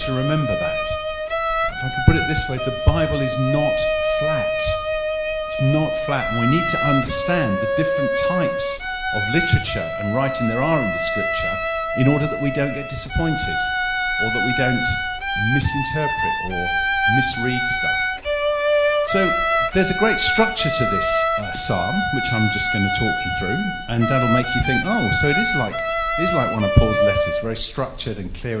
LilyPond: \new Staff \with { instrumentName = "violin" } { \time 4/4 \tempo 4 = 70 dis''4. e''8 fis''4 dis''4~ | dis''2.~ dis''16 e''8.~ | e''16 cis''2 fis''4 e''8.~ | e''2.~ e''16 fis''8.~ |
fis''4.~ fis''16 g''8 a''4 g''8.~ | g''16 fis''4 d''4 e''8. fis''4 | e''4 fis''2. | e''8 fis''16 g''16 fis''4 e''4 d''4 | }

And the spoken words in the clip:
to remember that. If I could put it this way, the Bible is not flat. It's not flat. And we need to understand the different types of literature and writing there are in the scripture in order that we don't get disappointed or that we don't misinterpret or misread stuff. So there's a great structure to this uh, psalm, which I'm just going to talk you through, and that'll make you think, oh, so it is like it is like one of Paul's letters, very structured and clear